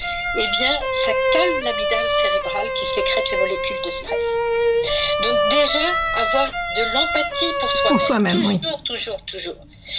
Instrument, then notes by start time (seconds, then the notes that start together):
violin
0.01 F5
0.80 C5
1.61 D5
2.41 C5
4.07 A#4
4.86 D5
5.68 E5
6.52 F5
7.30 C#5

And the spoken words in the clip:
eh bien, ça calme l'amygdale cérébrale qui sécrète les molécules de stress. Donc déjà, avoir de l'empathie pour soi-même. Pour soi-même, toujours, toujours, toujours.